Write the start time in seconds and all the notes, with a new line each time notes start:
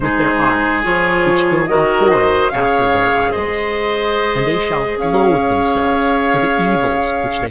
0.00 G#3 D#4 G#4 C5
0.83 F3 F4 C#5
1.66 D#3 F#4 A#4 D#5
2.10 C5
2.49 C#3 G#4 C#5 F5
3.31 G#3 C5 D#5
4.97 C#4 C#5 F5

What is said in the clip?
with their eyes, which go a whoring after their idols. And they shall loathe themselves for the evils which they